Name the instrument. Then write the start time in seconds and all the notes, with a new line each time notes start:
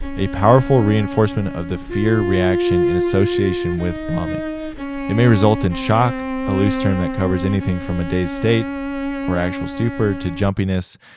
viola
0.01 C#4
1.90 F4
3.78 D#4
4.77 C#4
5.69 C4
7.59 C#4